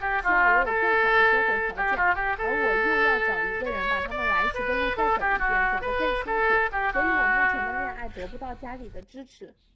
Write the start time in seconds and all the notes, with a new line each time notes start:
0.00 G4
0.23 F4
0.65 A4
1.76 G4
1.97 F4
2.14 G4
2.38 A4
3.65 C#5
4.10 D5
4.54 B4
4.96 A4
5.20 G4
5.38 F#4
5.81 B4
6.26 A4
6.71 G4
6.92 F#4